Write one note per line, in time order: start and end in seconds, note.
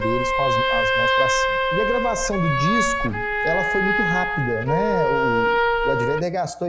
0.00 2.31 C5
2.31 3.09 C#5
3.12 4.66 G#4
4.66 6.21 A#4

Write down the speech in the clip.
deles com as, as mãos para cima. E a gravação do disco, ela foi muito rápida, né? O, o gastou